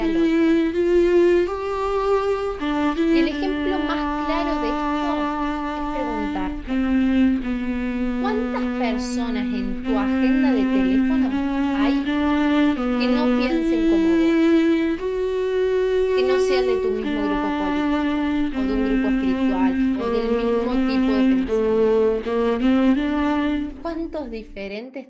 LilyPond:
\new Staff \with { instrumentName = "viola" } { \time 4/4 \tempo 4 = 81 e'4 f'4 g'4. d'8 | e'8 d'2.~ d'8~ | d'4 c'4 b2~ | b4~ b16 c'2 cis'8.~ |
cis'16 d'4 b4 e'4.~ e'16~ | e'16 fis'2~ fis'8. d'4~ | d'4 c'2 ais4 | c'4 a4 ais8 c'8 d'4 | }